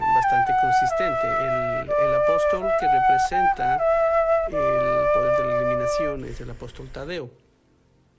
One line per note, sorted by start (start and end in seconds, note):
0.00 0.23 A5
0.23 0.45 G5
0.45 0.89 F#5
0.89 1.84 E5
1.87 2.58 D5
2.60 2.80 E5
2.80 3.27 F#5
3.31 3.55 G5
3.57 3.78 F#5
3.78 4.50 E5
4.52 6.18 D5